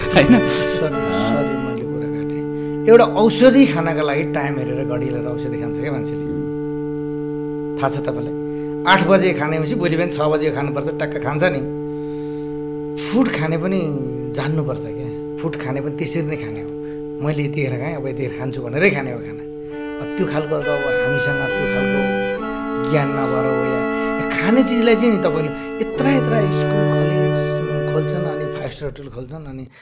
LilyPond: <<
  \new Staff \with { instrumentName = "violin" } { \time 4/4 \tempo 4 = 67 d''4 e''4 fis''2~ | fis''1~ | fis''1~ | fis''1~ |
fis''1~ | fis''1 | g''4 e''2.~ | e''4 d''2. | }
  \new Staff \with { instrumentName = "clarinet" } { \time 4/4 a'1~ | a'1~ | a'1~ | a'1~ |
a'1~ | a'2. b'4~ | b'4 a'2.~ | a'1 | }
  \new Staff \with { instrumentName = "clarinet" } { \time 4/4 fis'4 cis'4 d'2~ | d'1~ | d'1~ | d'1~ |
d'1~ | d'1~ | d'4 cis'2.~ | cis'4 fis'2. | }
  \new Staff \with { instrumentName = "double bass" } { \time 4/4 d'4 a4 d2~ | d1~ | d1~ | d1~ |
d1~ | d2 d'4 b4 | g4 a2.~ | a4 d2. | }
>>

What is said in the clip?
होइन? सरी सरी मैले कुरा काटेँ। एउटा औषधि खानाको लागि टाइम हेरेर घडी हेरेर औषधि खान्छ क्या मान्छेले। थाहा छ तपाईँलाई? आठ बजे खाने भनेपछि भोलि बिहान छ बजे खानुपर्छ टक्क खान्छ नि। फुड खाने पनि जान्नुपर्छ क्या। फुड खाने पनि त्यसरी नै खाने हो। मैले यतिखेर खाएँ अब यतिखेर खान्छु भनेरै खाने हो खाना। त्यो खालको त अब हामीसँग त्यो खालको ज्ञान नभएर हो या खाने चिजलाई चाहिँ नि तपाईँले यत्र यत्र स्कुल कलेज खोल्छन् अनि फाइभ स्टार होटल खोल्छन् अनि